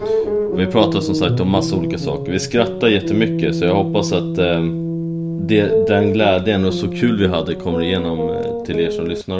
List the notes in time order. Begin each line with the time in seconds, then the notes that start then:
0.00 A3
0.24 G#3
0.51 F#3
0.75 E3
0.98 D#3
1.27 B2
1.52 E3
1.99 C#3
2.55 F#3
3.01 E3
5.67 A3
6.18 F#3
6.68 F3
7.20 F#3
7.69 B3
8.17 A#3
8.71 G#3